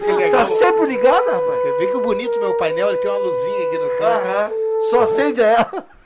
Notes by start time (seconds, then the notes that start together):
0.00 G#4
0.47 A4
0.90 B4
2.23 A#4
2.66 B4
4.47 A4